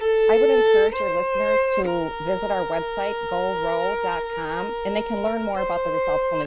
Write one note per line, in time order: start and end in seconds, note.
0.00 0.92 A4
0.92 1.84 C5
1.85 5.55 A#4
5.55 6.45 C5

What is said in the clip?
I would encourage your listeners to visit our website, gorowe.com, and they can learn more about the results only